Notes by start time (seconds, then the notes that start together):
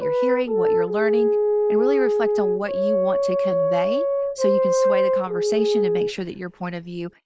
0.00 B4
0.47 A4
0.87 G#4
2.65 C#5
4.37 C5
5.26 G#4